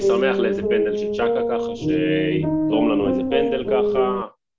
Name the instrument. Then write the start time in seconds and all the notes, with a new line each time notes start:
tuba
0.00 G3
0.61 G#3
1.18 A#3
1.81 D#3
2.42 D#4
2.71 D4
3.04 C4
3.30 A#3
3.65 G#3
3.93 G3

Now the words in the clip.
שמח לאיזה פנדל של צ'קה ככה, שיתרום לנו איזה פנדל ככה,